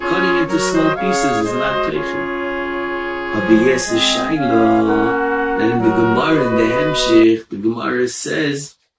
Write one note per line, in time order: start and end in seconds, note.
0.00 0.47 C#4
0.00 0.48 F4
0.00 0.47 G#4
0.00 0.72 C#5
0.47 0.96 F#3
0.47 0.97 F#4
0.47 0.72 A#4
0.72 0.96 C5
0.72 0.95 D#5
0.95 1.44 C#3
0.95 1.69 G#4
0.95 1.43 C#5
0.95 1.43 F5
1.43 1.92 G#3
1.43 1.92 C5
1.43 1.92 D#5
1.69 1.91 F#4
1.91 3.36 C#3
1.91 3.85 F4
1.91 4.84 G#4
1.91 3.86 C#5
3.36 3.85 F3
3.86 4.34 G#3
3.86 4.36 C4
3.86 4.34 D#5
4.35 5.79 C#4
4.35 4.85 C#4
4.35 4.83 F5
4.84 5.78 A#3
4.84 5.80 F#4
4.84 6.27 F#5
5.78 6.26 F#3
5.78 7.24 F#4
5.78 6.29 A#4
6.27 7.24 B3
6.27 7.24 B4
6.27 7.24 D#5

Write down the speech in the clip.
Cutting into small pieces is not Teichen. Aviyes is Shaila, that in the Gemara, in the Hemshich, the Gemara says